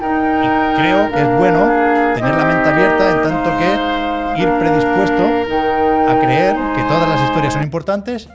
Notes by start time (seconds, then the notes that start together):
0.00 D#4 A#4 G5
1.09 A#3 D4 F5
1.66 G#4
2.17 C4 D#4 G4 D#5
2.74 A#3
3.28 G#3 C5 F5
4.36 A#3 D4 A#4
5.46 D#3 D#4 G5
6.55 G#3 C5 G#5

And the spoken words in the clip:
y creo que es bueno tener la mente abierta en tanto que ir predispuesto a creer que todas las historias son importantes